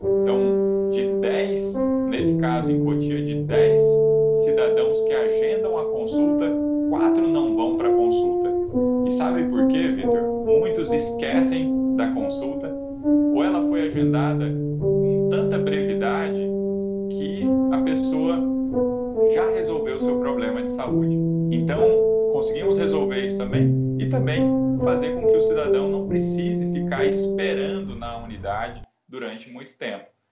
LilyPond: \new Staff \with { instrumentName = "tuba" } { \time 4/4 \tempo 4 = 69 g2 c'8 e8 d4 | a2. d'4 | e'4 f'4 b4 c'8 ais8 | a8 ais8 c'4 cis'4 d'4 |
d4 g2. | c'4. b8 a4 b4 | e4 a4 g4 c4 | c'8 b8 a8 g8 f4 g4 | }